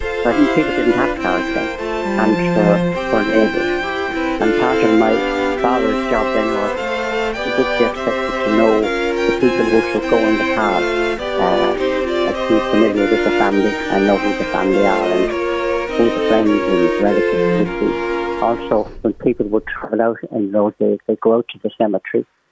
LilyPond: <<
  \new Staff \with { instrumentName = "violin" } { \time 4/4 \tempo 4 = 102 f''2 g''4 a''4~ | a''4 g''2~ g''8 f''8~ | f''4. e''2 f''8~ | f''8 g''4 e''4. f''8 g''8 |
gis''4 g''4 f''4 d''4 | c''8 d''8 dis''4 f''4 g''4~ | g''4 f''8 dis''8 cis''4 dis''4 | cis''4 c''4 ais'2 | }
  \new Staff \with { instrumentName = "violin" } { \time 4/4 c''4. b'8 c''2~ | c''2. b'8 a'8~ | a'8 g'2 c''4.~ | c''8 d''4 c''4. ais'4 |
c''2. g'4~ | g'4 c''4 ais'2 | c''2 ais'4. a'8 | ais'4 a'4 f'2 | }
  \new Staff \with { instrumentName = "viola" } { \time 4/4 a'8 g'8 f'4 e'4 f'4~ | f'4 g'8 e'8 f'8 g'8 e'8 f'8 | e'8 d'4 c'4 g'4 a'8~ | a'8 g'2~ g'8 f'4~ |
f'4 e'4 f'4 g'8 f'8 | dis'8 f'8 g'4 f'4 dis'4~ | dis'4 f'2 dis'4 | f'4.~ f'16 dis'16 cis'2 | }
  \new Staff \with { instrumentName = "cello" } { \time 4/4 f'8 e'8 d'4 c'8 ais8 a8 g8 | f4 c'4 d'8 e'8 c'8 d'8 | c'8 b4 c'4. b8 a8~ | a8 b4 c'4. cis'4 |
c'8 ais8 c'4 a4 b4 | c'2 d'4 dis'8 d'8 | c'8 ais8 a4 ais4 c'4 | cis'8 dis'8 f'8 f8 ais2 | }
>>